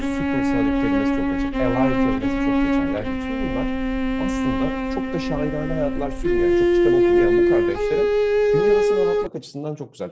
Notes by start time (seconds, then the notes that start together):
0.00 C#4
1.52 C4
2.21 C#4
3.03 C4
6.23 F4
7.74 G#4